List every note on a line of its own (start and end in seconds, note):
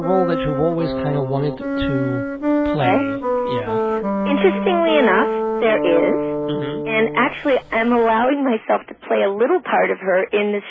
0.00 0.76 C4
0.76 1.57 C3
1.58 2.39 C#4
2.40 2.78 D4
2.78 3.19 C#4
3.21 3.61 B3
3.65 4.01 A3
4.01 4.82 G3
4.84 5.65 A3
5.65 7.27 D3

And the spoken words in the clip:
role that you've always kind of wanted to play? Yeah. Interestingly enough, there is. hmm And actually, I'm allowing myself to play a little part of her in this